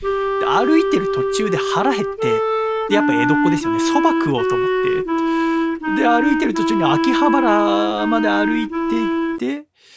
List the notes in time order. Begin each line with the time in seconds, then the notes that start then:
0.02 G4
2.18 A4
2.89 D4
3.60 E4
4.34 F#4
5.04 E4
5.80 D#4
6.51 E4
7.94 D#4
8.69 E4